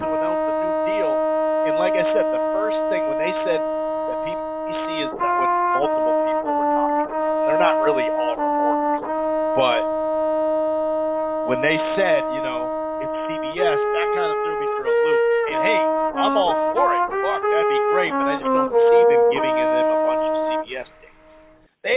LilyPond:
\new Staff \with { instrumentName = "trombone" } { \time 4/4 \tempo 4 = 93 dis'1~ | dis'1 | f'4 dis'4 d'4 dis'4~ | dis'4 d'4 dis'2~ |
dis'1~ | dis'4 gis'2 ais'4 | dis'4 cis'8 dis'8 f'8 g'8 gis'4 | cis'8 c'8 ais4 dis'2 | }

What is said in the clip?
to announce a new deal. And like I said, the first thing when they said that PBC is not when multiple people were talking about, and they're not really all reporters, but when they said, you know, it's CBS, that kind of threw me for a loop. And hey, I'm all for it. Fuck, that'd be great, but I just don't see them giving them a bunch of CBS dates. They